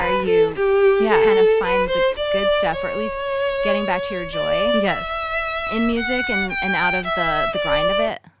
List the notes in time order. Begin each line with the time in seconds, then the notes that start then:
0.00 B4
0.25 A4
0.56 G4
1.09 A4
1.63 B4
1.87 C5
2.16 D5
2.72 C#5
4.32 D5
4.86 E5
5.96 F#5
6.49 G5
7.04 E5
7.53 D5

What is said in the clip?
where you Yeah. kind of find the good stuff or at least getting back to your joy Yes. in music and, and out of the the grind of it.